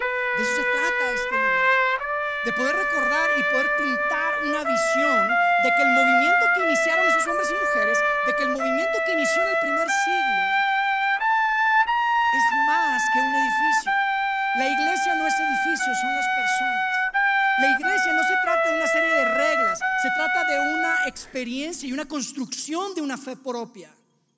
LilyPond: \new Staff \with { instrumentName = "trumpet" } { \time 4/4 \tempo 4 = 91 b'2 c''4 d''4~ | d''2. e''4 | f''2 e''4 d''4~ | d''4 e''2 g''4~ |
g''4 a''4 ais''4 a''4~ | a''4 g''2. | fis''2 g''4 fis''4 | e''2 fis''2 | }